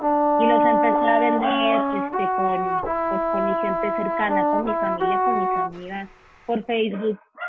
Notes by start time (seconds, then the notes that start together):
0.00 D4
1.41 C#4
2.12 F#4
2.85 E4
4.28 D4
4.65 E4
4.99 F#4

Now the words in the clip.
Y los empecé a vender este, con, pues, con mi gente cercana, con mi familia, con mis amigas, por Facebook.